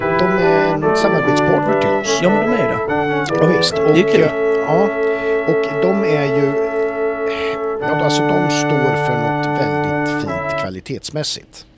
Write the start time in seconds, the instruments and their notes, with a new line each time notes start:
0.00 tuba E3, trombone E4, horn G4, trumpet B4
0.20 tuba F#3
0.39 tuba G3, trombone D4
0.80 tuba F#3, trombone A3, horn A4, trumpet D5
1.00 tuba E3, horn G4
1.22 tuba D3, trombone D4, horn F#4
1.62 tuba G3, horn B4, trumpet E5
2.04 tuba A3, trombone C#4, horn A4
2.26 tuba B3, trombone D4
2.45 tuba C#4, trombone E4
2.66 tuba A3
2.87 tuba D3, trombone D4, trumpet F#5
3.08 trombone C#4
3.27 tuba E3, trombone B3, horn G#4, trumpet D5
3.70 tuba A3, trombone C#4, horn A4, trumpet E5
7.79 tuba D3, trombone D4, trumpet F#5
9.88 tuba D4
10.26 tuba C#4, trombone E4, trumpet E5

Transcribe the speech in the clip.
de är en samarbetspartner till oss. Ja, men de är ju det. Ja, visst. Och, Det är kul. eh, Ja, och de är ju... Ja, alltså de står för något väldigt fint kvalitetsmässigt.